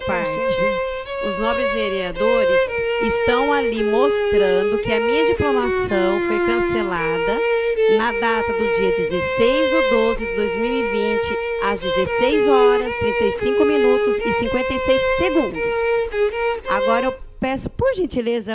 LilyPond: \new Staff \with { instrumentName = "violin" } { \time 4/4 \tempo 4 = 112 c''2 cis''2 | c''4 ais'2 gis'4~ | gis'4 ais'4 gis'8 fis'8 f'4~ | f'4 ais'4. a'8 ais'4~ |
ais'4 c''2 ais'4~ | ais'2 c''8 ais'8 gis'4 | ais'4 gis'4. ais'8 c''4~ | c''4 ais'4 gis'8 ais'8 c''4 | }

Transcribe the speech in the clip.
parte. Não, sim, sim. Os nobres vereadores estão ali mostrando que a minha diplomação foi cancelada na data do dia 16 de 12 de 2020, às 16 horas, 35 minutos e 56 segundos. Agora eu peço, por gentileza,